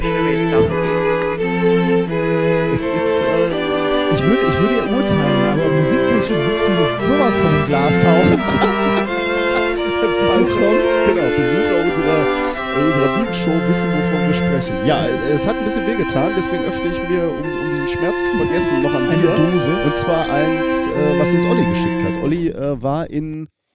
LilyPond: <<
  \new Staff \with { instrumentName = "violin" } { \time 4/4 \tempo 4 = 86 b'8 a'8 b'4 a'4 b'4 | c''4 d''4 e''4 d''4 | c''4 d''4 e''4 f''4 | e''4 f''4 d''4 c''4 |
f''2 e''4 f''4~ | f''4 g''2.~ | g''4 a''2. | g''2 a''2 | }
  \new Staff \with { instrumentName = "violin" } { \time 4/4 a'4 gis'4 a'4 gis'4 | a'4 g'2~ g'8 f'8 | e'4 f'4 g'4 a'4 | ais'4 c''4 ais'4 c''8 ais'8 |
a'4 g'4 c''2~ | c''1~ | c''2. d''4~ | d''4 c''2. | }
  \new Staff \with { instrumentName = "viola" } { \time 4/4 e'4 d'4 c'4 e'4~ | e'4 d'4 c'4 b4 | g4 a4 ais4 c'4 | g'4 f'2.~ |
f'4 d'4 g'4 a'4~ | a'4 e'2.~ | e'4 f'2.~ | f'4 e'4 f'4 e'4 | }
  \new Staff \with { instrumentName = "cello" } { \time 4/4 e2 f4 e4 | a4 b4 c'4 g4 | c4 a4 g4 f4 | g4 a4 ais4 a4 |
d'4 b4 c'4 f4~ | f4 c'2.~ | c'4 f'4. e'8 d'8 c'8 | ais4 c'4 f2 | }
>>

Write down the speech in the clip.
should have made a. Es ist, ähm, ich würde, ich würde ja urteilen, aber musiktechnisch sitzen wir sowas von im Glashaus Besucher, Songs. genau, Besucher unserer, äh, unserer Bühnenshow wissen, wovon wir sprechen. Ja, äh, es hat ein bisschen wehgetan, deswegen öffne ich mir, um, um diesen Schmerz zu vergessen, noch ein Eine Bier. Dose. Und zwar eins, äh, was uns Olli geschickt hat. Olli äh, war in